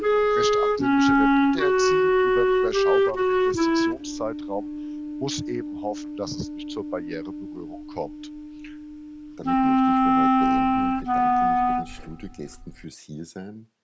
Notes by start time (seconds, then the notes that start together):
0.00 G#4
0.78 C#4
1.57 F#4
2.71 G4
3.14 F#4
3.54 E4
3.93 D4
9.44 C4
11.05 B3